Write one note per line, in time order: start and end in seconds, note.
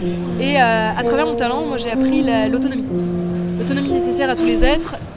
0.00 0.97 F3
1.01 1.93 A#3
1.93 2.89 C4
2.89 3.85 F3
3.89 4.35 F4
4.35 4.84 E4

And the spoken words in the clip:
Et à travers mon talent, moi j'ai appris l'autonomie l'autonomie nécessaire à tous les êtres